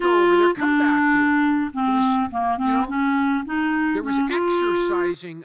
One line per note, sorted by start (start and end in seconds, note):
0.00 0.55 F4
0.57 1.71 D4
1.73 2.30 C4
2.30 2.57 A#3
2.57 2.86 C4
2.87 3.44 C#4
3.45 4.01 D#4
4.01 4.29 C#4
4.29 5.14 F4